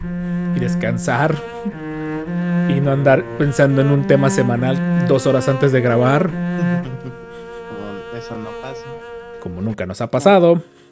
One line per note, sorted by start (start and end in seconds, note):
0.02 1.14 F3
1.14 1.71 A#3
1.72 2.26 D#3
2.26 2.83 F3
2.86 3.43 A#2
3.43 3.70 A#3
3.70 3.97 A3
3.97 4.55 G3
4.58 5.15 F3
5.15 5.70 C4
5.70 6.27 A3
6.31 6.84 F3
6.84 9.69 A#3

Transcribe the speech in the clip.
y descansar y no andar pensando en un tema semanal dos horas antes de grabar, Como eso no pasa. como nunca nos ha pasado.